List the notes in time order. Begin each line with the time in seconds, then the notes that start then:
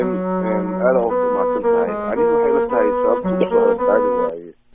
0.00 F#3
1.07 B3
1.62 A#3
1.86 G#3
2.15 A#3
2.68 B3
3.23 F#3
3.49 A#3
3.77 B3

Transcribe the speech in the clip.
aada horta umahadsan tahay. Aniga waxay la tahay sababta u soo hadal qaadi waaye